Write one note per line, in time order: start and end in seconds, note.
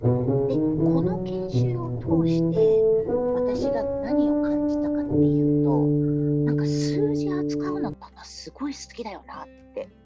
0.03 0.26 B2
0.26 0.51 C#3
0.51 0.77 D#3
0.78 1.02 E3
1.02 1.52 F#3
1.52 2.04 B2
2.07 2.54 E3
2.54 3.05 A3
3.08 3.59 B3
3.61 4.07 C#4
4.07 5.10 D4
5.10 7.93 D3